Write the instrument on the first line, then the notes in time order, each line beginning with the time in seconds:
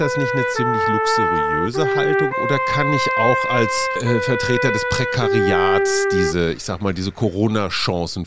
trumpet
0.00 B4
0.55 A4
1.74 G4
2.30 C5
4.04 B4
5.21 G4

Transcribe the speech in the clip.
das nicht eine ziemlich luxuriöse Haltung oder kann ich auch als äh, Vertreter des Prekariats diese, ich sag mal, diese Corona-Chancen